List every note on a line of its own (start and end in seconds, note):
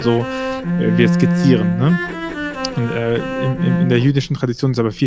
0.00 0.20 A#3
0.20 0.63 C4
0.63 1.89 F3
1.89 2.10 F4
2.12 2.33 E4
2.33 2.54 D4
2.54 2.73 C4
2.73 3.15 A#3
3.18 3.56 C4
3.56 3.98 F3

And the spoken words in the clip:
so, äh, wir skizzieren, ne? Und äh, in, in, der jüdischen Tradition ist aber viel